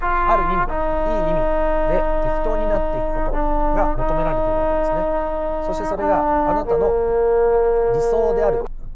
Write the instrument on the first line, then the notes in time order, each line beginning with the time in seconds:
trombone
0.01 F4
0.68 D#4
3.32 D4
3.97 D#4
5.99 D4
6.65 A#3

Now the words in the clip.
ある意味いい意味で適当になっていくことが求められているわけですね。そしてそれがあなたの理想である